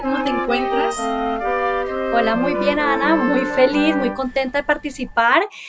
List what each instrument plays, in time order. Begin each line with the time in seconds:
0.00 bassoon C4, clarinet D#4, oboe C5, flute G#5
0.24 clarinet F4, oboe D5
0.46 clarinet G4, oboe D#5, flute G5
0.69 bassoon A#3
0.95 bassoon A3, clarinet C4, flute F5
1.39 bassoon B3, clarinet G4, oboe D5
1.85 bassoon C4, oboe C5, flute D#5
2.32 bassoon F3, clarinet F4, flute D5
2.53 bassoon G3, oboe B4
2.77 bassoon A3, clarinet E4, oboe A4, flute C5
3.01 bassoon G3
3.25 bassoon F#3, clarinet D4
3.47 bassoon D3
3.70 bassoon G3, oboe G4, flute B4